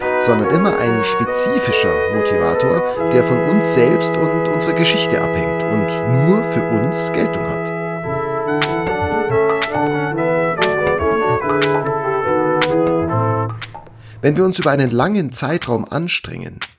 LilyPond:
<<
  \new Staff \with { instrumentName = "trumpet" } { \time 4/4 \tempo 4 = 142 b'4 cis''2 dis''4~ | dis''2. e''4~ | e''1~ | e''1~ |
e''1 | fis''2 e''4 fis''4 | e''4 d''4 cis''4 b'4 | a'2 gis'4 a'4 | }
  \new Staff \with { instrumentName = "horn" } { \time 4/4 fis'4. gis'8 ais'4 b'4~ | b'1~ | b'1~ | b'1~ |
b'2. a'4~ | a'1~ | a'8 gis'8 fis'4 e'8 fis'8 gis'4 | a'8 g'8 fis'4 e'2 | }
  \new Staff \with { instrumentName = "trombone" } { \time 4/4 dis'4 cis'4 fis'2~ | fis'4 gis'4 a'8 fis'8 gis'4~ | gis'1~ | gis'1~ |
gis'2. e'4~ | e'4 d'4 cis'4 d'8 cis'8 | b4 a8 b8 cis'8 d'8 e'4~ | e'4 b2 c'4 | }
  \new Staff \with { instrumentName = "tuba" } { \time 4/4 b4 ais4 fis4 b4 | a4 gis4 b4 e4~ | e1~ | e1~ |
e2. cis4 | d8 e8 fis8 gis8 a4 d4 | e4 fis8 gis8 a4 d4 | cis4 dis4 e4 a,4 | }
>>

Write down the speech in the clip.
sondern immer ein spezifischer Motivator, der von uns selbst und unserer Geschichte abhängt und nur für uns Geltung hat. Wenn wir uns über einen langen Zeitraum anstrengen,